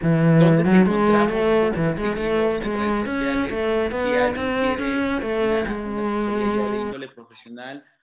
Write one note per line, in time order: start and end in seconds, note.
0.02 0.64 E3
0.64 0.86 F#3
0.86 1.29 G#3
1.29 1.72 A3
1.75 1.96 E3
1.96 2.16 G#3
2.16 2.59 A3
2.63 3.05 G#3
3.05 3.49 C#4
3.50 3.91 A3
3.91 4.34 B3
4.35 4.78 C4
4.78 5.21 C#4
5.21 5.65 A3
5.66 6.93 G#3